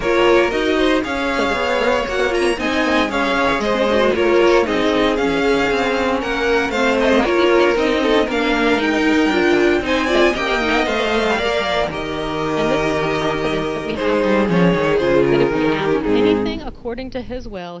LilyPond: <<
  \new Staff \with { instrumentName = "violin" } { \time 4/4 \tempo 4 = 116 cis''4 dis''4 f''2 | fis''8 ais''8 gis''4 f''4 dis''4 | cis''4 dis''4 f''2 | fis''4 f''8 dis''8 cis''4 dis''4 |
f''4 g''2 gis''4 | g''4 f''2 dis''4~ | dis''2. c''4 | cis''4 c''8 ais'4. gis'4 | }
  \new Staff \with { instrumentName = "violin" } { \time 4/4 ais'4. c''8 cis''2~ | cis''4 dis''4 cis''4 c''4 | ais'4 gis'2. | ais'4 c''4 ais'4. a'8 |
ais'2. c''8 d''8 | dis''2 d''4 ais'4~ | ais'2. gis'4~ | gis'2~ gis'8 g'8 dis'4 | }
  \new Staff \with { instrumentName = "viola" } { \time 4/4 f'4 fis'4 gis'2 | fis'8 f'8 dis'4 gis'4. fis'8 | f'4 dis'4 cis'2~ | cis'4 c'4 f'4 dis'4 |
d'4 dis'4 f'4 dis'8 f'8 | g'8 dis'8 c''4 ais'4 g'4~ | g'2. dis'4 | cis'8 dis'8 f'4 dis'8. cis'16 c'4 | }
  \new Staff \with { instrumentName = "cello" } { \time 4/4 ais4 dis'4 cis'4 b4 | ais4 c'4 cis'4 gis4 | ais4 c'4 cis'4 c'4 | ais4 a4 ais4 c'4 |
ais4 dis'4 d'4 c'4 | ais4 a4 ais4 dis4~ | dis2. gis8 g8 | f8 dis8 cis4 dis4 gis,4 | }
>>